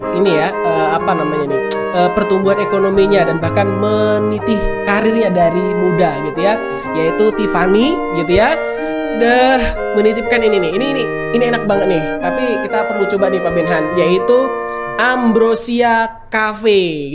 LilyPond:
<<
  \new Staff \with { instrumentName = "trumpet" } { \time 4/4 \tempo 4 = 123 gis'8 ais'8 c''4 cis''4 dis''8 cis''8 | c''4 ais'8 c''16 cis''16 ais'4 gis'4~ | gis'4 dis''2 c''4~ | c''4 cis''4 c''4 ais'4 |
f''2 g''2 | f''2 dis''2 | g''4 gis''4 f''4 dis''4~ | dis''4 d''2. | }
  \new Staff \with { instrumentName = "horn" } { \time 4/4 dis'4 gis'2 ais'4 | gis'2 g'4 dis'4~ | dis'4 ais'2 gis'4~ | gis'8 g'8 f'8 g'8 gis'4 g'4 |
ais'4 d''4 dis''2~ | dis''4 d''4 ais'2 | dis''2 d''4 c''4~ | c''4 ais'2. | }
  \new Staff \with { instrumentName = "trombone" } { \time 4/4 c'8 cis'8 dis'4 f'4 dis'4~ | dis'4 f'4 dis'8 cis'8 c'4~ | c'4 dis'2.~ | dis'4 cis'4 dis'8 f'8 g'4 |
f'4 ais'2 dis'4 | c''4 ais'8 gis'8 g'2 | ais'4 c''4 ais'8 gis'8 g'4 | f'1 | }
  \new Staff \with { instrumentName = "tuba" } { \time 4/4 gis4. g8 f4 g4 | gis4 cis4 dis4 gis,4~ | gis,4 g2 gis4~ | gis4 ais4 c'8 d'8 dis'4 |
d'4 ais4 dis'8 d'8 c'8 ais8 | gis4 ais4 dis2 | dis'8 d'8 c'4 ais4 c'8 ais8 | a8 f8 ais2. | }
>>